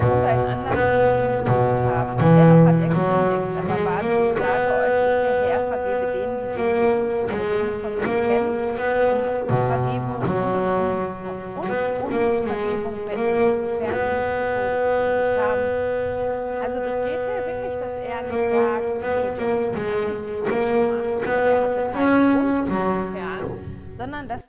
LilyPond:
\new Staff \with { instrumentName = "double bass" } { \time 4/4 \tempo 4 = 82 b,4 b4 b,4 e4 | fis4 gis8 ais8 b2~ | b4 ais4 gis4 ais4 | b4 b,4 fis2 |
b8 ais8 gis4 ais4 b4~ | b1~ | b4 ais4 b8 ais8 gis4 | ais4 b4 cis'4 fis4 | }